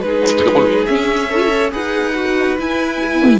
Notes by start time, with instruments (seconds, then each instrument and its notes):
0.00 cello G#3, viola D#4, violin G#4 B4
0.85 viola C#4, cello C#4, violin E5
1.29 viola A4, violin C#5
1.71 cello D#4, viola G#4, violin B4 F#5
2.14 viola F#4
2.57 viola E4, cello E4, violin G#5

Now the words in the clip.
elles prennent drôle. des risques. Oui, c'est- oui, c'était c'était fun. Mais bon, Oui.